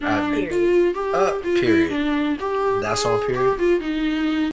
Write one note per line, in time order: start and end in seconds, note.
0.00 0.48 D4
0.50 0.94 F4
0.94 1.42 G4
1.44 1.65 F4
1.65 1.89 E4
1.89 2.37 D4
2.39 2.84 G4
2.84 3.31 G#4
3.34 3.58 G4
3.58 3.80 F4
3.80 4.51 D#4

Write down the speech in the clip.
I, Period. Uh, period. That's on period.